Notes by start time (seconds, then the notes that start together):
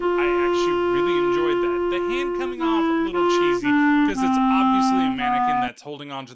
0.00 F4
2.57 E4
3.11 F4
3.60 D4
4.13 C4
5.17 B3